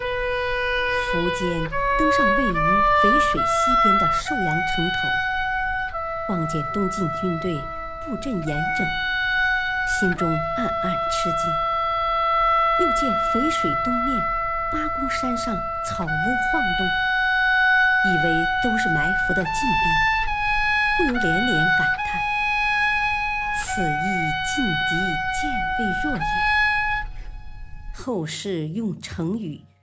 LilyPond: \new Staff \with { instrumentName = "oboe" } { \time 4/4 \tempo 4 = 71 b'2 cis''4 d''4 | e''4 fis''2 e''4~ | e''2 fis''2 | e''1~ |
e''2. fis''4~ | fis''2. a''4 | gis''4 fis''4 gis''2 | fis''2. gis''4 | }